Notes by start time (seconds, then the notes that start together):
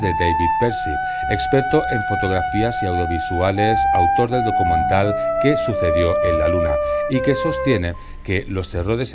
0.00 A5
0.68 F#5
3.54 G5
4.28 F#5
5.01 E5
5.70 D5
7.12 C5